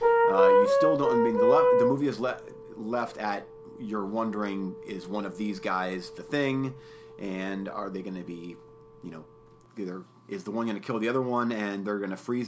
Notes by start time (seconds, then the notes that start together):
0.01 A#4
0.34 B4
0.64 C#5
1.02 A#4
1.34 B4
1.98 A4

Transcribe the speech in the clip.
Uh, you still don't. I mean, the le- the movie is le- left at you're wondering is one of these guys the thing, and are they going to be, you know, either is the one going to kill the other one, and they're going to freeze